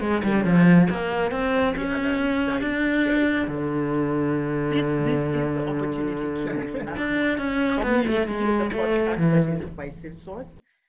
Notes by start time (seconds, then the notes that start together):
0.00 G#3
0.23 G3
0.44 F3
0.90 A#3
1.31 C4
1.76 C#4
2.60 D4
3.47 D3
6.96 D4
7.38 C#4
7.82 B3
8.07 A3
8.27 G#3
8.73 A3
9.17 E3